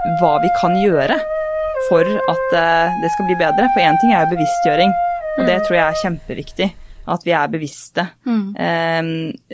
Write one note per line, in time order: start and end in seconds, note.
0.00 0.87 F5
0.88 1.74 D#5
1.74 2.61 C5
2.63 3.46 G#5
3.46 4.33 G5
4.34 5.20 F5
5.20 6.07 D#5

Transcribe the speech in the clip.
hva vi kan gjøre for at det skal bli bedre. For én ting er jo bevisstgjøring, og det tror jeg er kjempeviktig. At vi er bevisste eh,